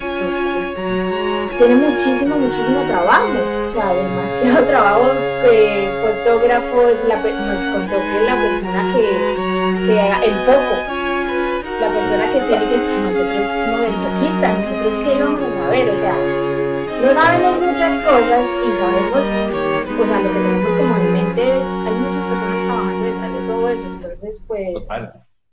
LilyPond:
<<
  \new Staff \with { instrumentName = "violin" } { \time 4/4 \tempo 4 = 80 gis''4 ais''4 gis''4 fis''4~ | fis''4 f''2.~ | f''4. fis''4 gis''4 ais''8~ | ais''4. gis''2 fis''8~ |
fis''4. f''4 dis''4.~ | dis''8 cis''2 dis''4 f''8~ | f''8 cis''4 dis''8 cis''8 b'4.~ | b'8 ais'2.~ ais'8 | }
  \new Staff \with { instrumentName = "violin" } { \time 4/4 cis''2. ais'4 | c''4 cis''2.~ | cis''2~ cis''8 b'4 ais'8 | b'8 cis''8 ais'8 dis''4 cis''8 b'8 ais'8~ |
ais'8 gis'2 ais'4 gis'8~ | gis'1~ | gis'8 ais'4. g'8 dis'4 gis'8~ | gis'8 fis'2.~ fis'8 | }
  \new Staff \with { instrumentName = "viola" } { \time 4/4 f'4 fis'4 f'4 fis'4 | gis'1~ | gis'4. cis'4 dis'8 f'8 fis'8~ | fis'2~ fis'8 f'4 fis'8~ |
fis'8 dis'4 cis'2 c'8~ | c'8 f'2 dis'4 cis'8 | dis'8 f'4 ais4 b8 ais8 gis8 | cis'1 | }
  \new Staff \with { instrumentName = "cello" } { \time 4/4 cis'4 fis8 gis8 ais4 dis4 | gis4 cis2.~ | cis8 cis'8 b8 ais4 gis4 fis8 | gis8 fis4 b4 cis'4 dis'8~ |
dis'8 c'4 cis'4 fis4 gis8~ | gis8 cis2 c'4 cis'8 | c'8 ais8 gis8 g8 dis8 gis8 fis8 f8~ | f8 fis2.~ fis8 | }
>>